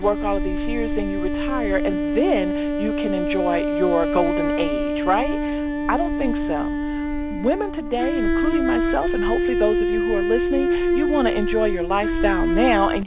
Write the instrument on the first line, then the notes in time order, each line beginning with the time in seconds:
viola
0.00 D4
7.98 E4
9.00 F4
12.01 E4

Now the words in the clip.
work all of these years, then you retire, and then you can enjoy your golden age, right? I don't think so women today, including myself, and hopefully those of you who are listening, you want to enjoy your lifestyle now, and